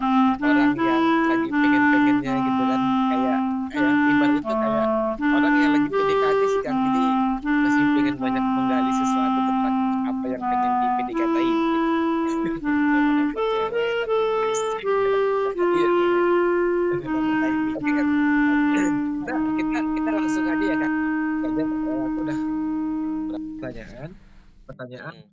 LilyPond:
\new Staff \with { instrumentName = "clarinet" } { \time 4/4 \tempo 4 = 81 c'8 d'8 e'4 d'4 c'4~ | c'4 d'4 a4 d'4 | g'4 c'4 d'4 c'4~ | c'2 b4 e'4~ |
e'4 d'4 a'8 ais'8 a'4 | g'4 f'2 dis'4 | d'2 dis'2~ | dis'1 | }